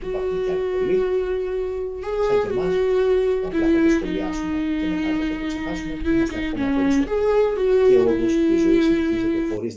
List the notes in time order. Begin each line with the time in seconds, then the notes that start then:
0.02 F#4
2.02 G#4
2.50 F#4
3.52 E4
4.04 D#4
6.04 E4
6.30 D#4
6.56 C#4
7.06 G#4
7.56 F#4
8.06 E4